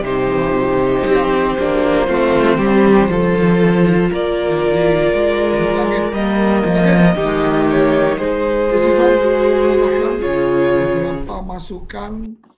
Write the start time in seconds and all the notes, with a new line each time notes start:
0.00 C3 D#4 G4 C5
1.06 C4
1.58 A#3 D4
2.06 A3 C4 F4
2.57 G3 G4
3.08 F3 F4 A4
4.10 A#3 A#4 D5
5.13 G#3
6.11 G3 A#3 D#5
6.65 F3
7.14 D#3 D#4 G4
7.70 C#5
8.18 G#3 G#4 C5
8.70 F4
9.20 F#4
10.19 C#3 F4 C#5